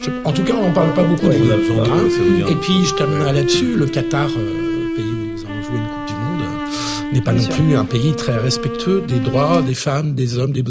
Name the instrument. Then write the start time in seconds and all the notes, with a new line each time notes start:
viola
0.00 B3
0.30 C4
0.59 D4
1.19 E4
1.85 F4
2.42 G4
3.34 F4
3.64 E4
5.47 D4
7.26 C4
7.88 A#3
9.09 C4